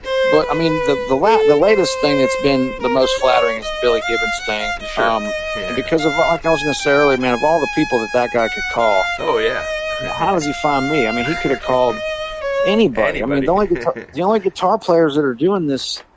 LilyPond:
\new Staff \with { instrumentName = "violin" } { \time 4/4 \tempo 4 = 150 c''4 b'2 a'4 | c''2. ais'8 c''8 | cis''4 dis''4 f''4 fis''8 f''8 | dis''2. f''4 |
gis''4 g''4 gis''2~ | gis''4 fis''4 f''4 dis''4~ | dis''2 f''2~ | f''4 dis''2 cis''4 | }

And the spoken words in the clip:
But I mean, the the la- the latest thing that's been the most flattering is the Billy Gibbons thing. Sure. Um, yeah. and because of like I was going to say earlier, man, of all the people that that guy could call, oh yeah. how does he find me? I mean, he could have called anybody. I mean, the only guitar, the only guitar players that are doing this